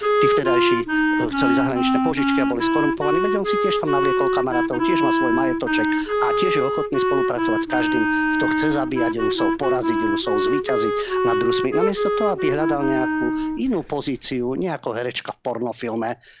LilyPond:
\new Staff \with { instrumentName = "clarinet" } { \time 4/4 \tempo 4 = 141 gis'4 f'4 dis'4 cis'4 | c'4 cis'4 e'4 fis'4 | gis'4 fis'4. e'8 dis'16 e'8.~ | e'4~ e'16 dis'4 gis'4.~ gis'16~ |
gis'16 fis'4 e'8. dis'2~ | dis'4 e'8 fis'8 e'8 fis'8 e'4 | fis'4 gis'4 fis'4. gis'16 a'16 | gis'4 fis'8 e'8 dis'2 | }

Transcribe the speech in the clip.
Tí vtedajší e, chceli zahraničné požičky a boli skorumpovaní, veď on si tiež tam navliekol kamarátov, tiež má svoj majetoček a tiež je ochotný spolupracovať s každým, kto chce zabíjať Rusov, poraziť Rusov, zvíťaziť nad Rusmi. Namiesto toho, aby hľadal nejakú inú pozíciu, nie ako herečka v pornofilme,